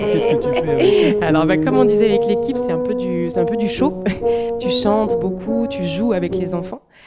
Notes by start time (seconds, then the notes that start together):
0.00 G#3
0.20 A#3
0.42 B3
0.67 A#3
0.81 G#3
1.26 D#3
1.69 G#3
2.09 A#3
2.51 B3
3.34 A#3
3.77 F#3
4.21 A#3
4.62 B3
4.83 C#4
5.06 A#3
5.24 F#3
5.45 C#4
6.30 F#3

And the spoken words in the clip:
qu'est-ce que tu fais avec Alors bah, comme on disait avec l'équipe, c'est un peu du c'est un peu du show. tu chantes beaucoup, tu joues avec les enfants.